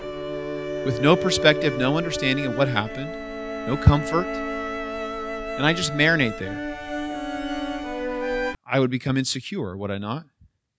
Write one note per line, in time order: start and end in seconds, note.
0.00 2.12 D3
0.00 2.86 F#4
0.00 7.85 A4
0.00 2.84 D5
2.12 2.83 D4
2.84 6.39 A3
2.84 6.41 C#4
2.84 6.42 E5
6.39 7.10 D4
6.39 8.55 D4
6.39 8.19 F#5
7.14 7.82 C#4
7.82 8.54 B3
7.82 8.55 B4
8.19 8.55 G5